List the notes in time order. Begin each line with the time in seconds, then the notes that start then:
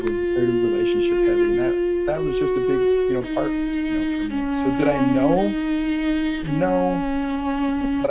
0.00 F4
2.14 F#4
3.23 D#4
4.30 C#4
5.36 D#4
6.46 C#4